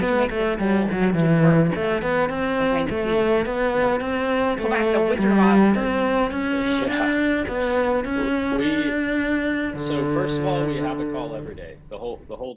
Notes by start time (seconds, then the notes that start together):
0.00 B3
0.30 A3
0.58 G3
0.91 F#3
1.14 E3
1.75 A3
2.02 B3
2.29 C4
2.89 A3
3.45 B3
4.00 C4
4.58 A3
5.18 G3
5.75 C4
6.31 C#4
6.87 D4
7.47 B3
8.04 C#4
8.59 D4
9.73 D3